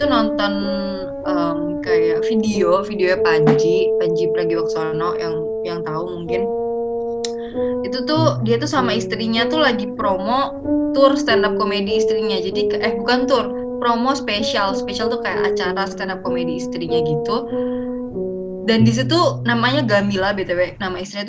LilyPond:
\new Staff \with { instrumentName = "tuba" } { \time 4/4 \tempo 4 = 96 d'4 cis'4 d'4 a4 | gis4 a2.~ | a2 ais2 | b4 b,4 fis4 b4 |
cis'4 d'4 g4 a4 | gis8 ais8 b2 cis'8 b8 | ais8 gis8 fis4 b4 ais4 | b4 fis4 b,2 | }